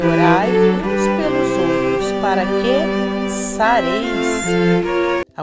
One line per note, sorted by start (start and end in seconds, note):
0.00 0.39 E3
0.00 0.39 E4
0.00 0.41 G4
0.00 0.40 B4
0.39 0.79 F#3
0.39 1.20 D4
0.39 0.80 A4
0.39 0.83 A4
0.82 1.21 G3
0.82 4.00 G4
0.82 1.21 B4
1.20 1.99 C3
1.20 2.00 E4
1.20 2.00 C5
1.99 3.60 G3
1.99 3.61 B3
1.99 3.61 D5
3.61 4.41 C4
3.61 4.02 C4
3.61 4.02 E5
4.00 4.43 A3
4.00 4.41 F4
4.00 4.82 F5
4.43 4.82 F3
4.43 5.23 F4
4.43 4.83 A4
4.82 5.23 A#3
4.82 5.23 A#4
4.82 5.23 C#5